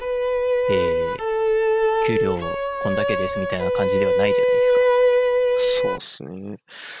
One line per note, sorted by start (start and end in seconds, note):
0.00 1.17 B4
1.17 2.37 A4
2.41 3.58 C#5
3.58 5.98 B4